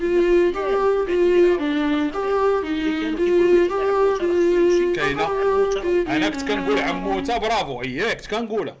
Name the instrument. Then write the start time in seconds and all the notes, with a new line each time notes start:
viola
0.00 F4
0.53 G4
1.07 F4
1.58 D4
2.13 G4
2.62 D#4
3.17 F4
3.69 G4
4.19 F4
5.00 G4
5.15 G#4
5.25 G4
5.83 F4
6.06 D#4
6.31 C#4